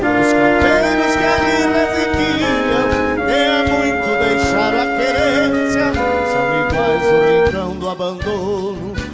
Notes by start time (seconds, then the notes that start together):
0.00 D4 F4 A#4 F5
0.79 D#4 G5
1.58 F#5
2.40 C4 G#4 G#5
3.16 C#4 F5
3.97 C#3
5.17 C#4
5.52 D#5
5.94 B3 F5
6.72 A#3 A#4 G5